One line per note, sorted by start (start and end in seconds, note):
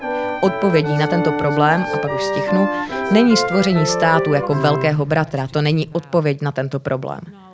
0.00 0.42 B3
0.00 0.42 D4
0.00 0.42 B4
0.00 0.82 G5
0.43 0.84 C#4
0.43 0.84 E4
0.43 1.65 A4
0.82 2.06 D4
0.82 1.66 D4
0.82 1.64 F#5
1.66 1.86 A#3
1.66 1.87 A#4
1.66 2.07 G5
1.86 2.07 A3
1.86 2.03 C5
2.03 2.46 G3
2.03 2.46 G4
2.03 2.85 D5
2.03 2.46 A#5
2.46 2.86 D4
2.46 2.87 F4
2.46 2.87 A5
2.88 3.07 C4
2.88 3.28 E4
2.88 3.29 G4
2.88 3.29 G5
3.07 3.27 A#3
3.29 3.49 A3
3.29 3.50 F4
3.29 3.49 C5
3.29 3.69 F5
3.49 3.70 G3
3.49 3.71 G4
3.49 3.69 B4
3.69 4.11 F3
3.69 4.12 A4
3.69 4.31 C5
3.69 3.88 E5
3.88 4.49 D5
4.11 4.51 G3
4.11 4.39 G4
4.31 4.51 B4
4.39 4.49 F4
4.49 4.91 C3
4.49 4.90 E4
4.49 4.92 G4
4.49 4.93 C5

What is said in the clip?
Odpovědí na tento problém, a pak už stichnu, není stvoření státu jako velkého bratra, to není odpověď na tento problém.